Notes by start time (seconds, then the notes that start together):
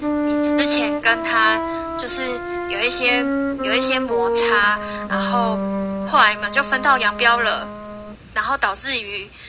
0.00 D4
1.03 E4
2.06 F4
3.05 C#4
3.57 C4
4.08 A#3
4.61 G#3
5.09 G3
6.12 G#3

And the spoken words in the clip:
你之前跟他就是有一些有一些摩擦，然后后来你们就分道扬镳了，然后导致于。